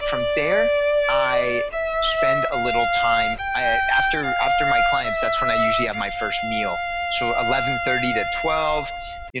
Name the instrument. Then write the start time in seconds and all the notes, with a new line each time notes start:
violin
0.00 D5
1.72 E5
2.51 F5
3.38 G5
4.23 F5
5.04 E5
5.92 F5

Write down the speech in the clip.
from there, I spend a little time I, after after my clients. That's when I usually have my first meal. So 11:30 to 12, you